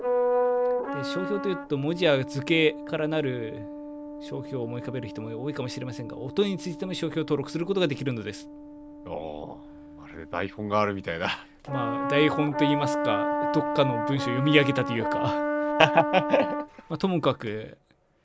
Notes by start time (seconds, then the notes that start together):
0.00 B3
0.84 C#4
1.66 D4
11.67 C#4
12.52 D4
14.16 C#4
15.00 D4